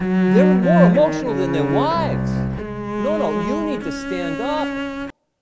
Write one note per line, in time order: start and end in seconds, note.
0.00 0.62 F#3
0.62 0.94 F3
0.97 1.26 D#3
1.26 1.90 C#3
1.93 2.57 C2
2.57 3.81 G#3
3.81 5.09 C#4